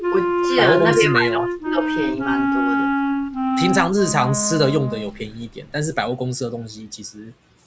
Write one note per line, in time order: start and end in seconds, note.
0.00 1.59 F4
1.59 2.16 D#4
2.16 3.31 C#4
3.31 3.89 C4
3.93 5.08 G#3